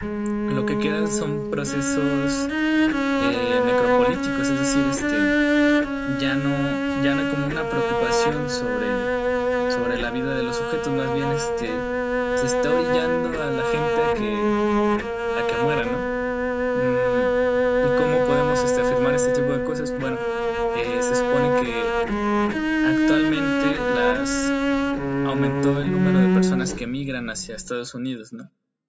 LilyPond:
\new Staff \with { instrumentName = "cello" } { \time 4/4 \tempo 4 = 72 gis2 cis'4 dis'8 cis'8 | b4 cis'4 d'4 cis'4~ | cis'4 ais4 b2 | ais2 b2 |
ais4 gis4 ais4 b4~ | b1 | ais4 b4 ais8 gis8 dis'4 | cis'8 b8 cis'4 cis4 fis4 | }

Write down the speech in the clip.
lo que quedan son procesos eh, necropolíticos, es decir, este ya no, ya no hay como una preocupación sobre, sobre la vida de los sujetos, más bien este se está orillando a la gente a que a que muera, ¿no? Mm, ¿Y cómo podemos este, afirmar este tipo de cosas? Bueno, eh, se supone que actualmente las aumentó el número de personas que migran hacia Estados Unidos, ¿no?